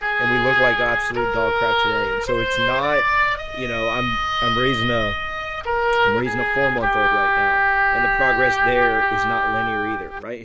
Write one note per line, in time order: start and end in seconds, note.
0.01 1.14 G#4
1.15 2.26 A#4
2.26 2.82 C5
2.82 3.38 D5
3.38 5.64 D#5
5.65 6.22 A#4
6.25 6.81 G#4
6.81 10.20 G4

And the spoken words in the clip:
and we looked like absolute dog crap today. And so it's not, you know, I'm I'm raising a I'm raising a four month old right now, and the progress there is not linear either, right?